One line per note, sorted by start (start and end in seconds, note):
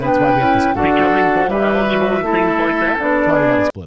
0.00 0.37 B3
0.00 0.38 D4
0.00 0.74 B4
0.00 0.75 G5
0.37 0.75 C#4
0.37 0.74 E4
0.74 1.47 D4
0.74 1.48 F#4
0.74 1.49 A4
0.74 1.49 F#5
1.47 2.21 G3
1.47 1.85 G4
1.47 2.24 B4
1.47 2.97 E5
1.85 2.23 F#4
2.21 2.95 A3
2.21 2.97 E4
2.21 3.33 A4
2.99 3.70 B3
2.99 3.70 D4
2.99 3.70 D5
3.33 3.70 G#4